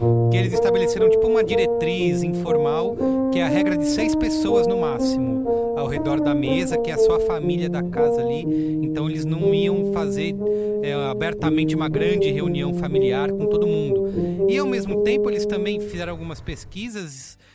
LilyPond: \new Staff \with { instrumentName = "tuba" } { \time 4/4 \tempo 4 = 121 ais,4 ais4 a4 ais4 | f4 ais4 c'4 d'4 | dis'4 ais4 c'4 ais4 | dis'8 d'8 c'8 ais8 a4 f4 |
ais4 dis2 g4~ | g4 gis2 dis4 | gis8 g8 f4 g4 gis4 | g8 f8 g4 gis2 | }